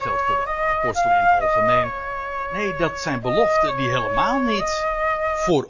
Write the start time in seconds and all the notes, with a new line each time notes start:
0.00 C#5
0.46 D#5
0.94 F5
1.40 D#5
1.83 C#5
3.22 D#5
3.68 C#5
4.58 D#5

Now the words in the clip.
geldt voor de apostelen in het algemeen. Nee, dat zijn beloften die helemaal niet voor